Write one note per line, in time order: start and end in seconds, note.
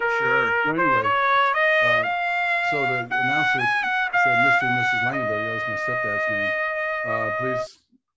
0.00 0.76 A#4
0.77 1.03 C5
1.03 1.54 C#5
1.54 2.03 D#5
2.03 3.05 F5
3.10 3.58 F#5
3.58 3.83 G#5
3.83 4.09 F#5
4.12 4.60 F5
4.60 5.11 F#5
5.12 7.67 D#5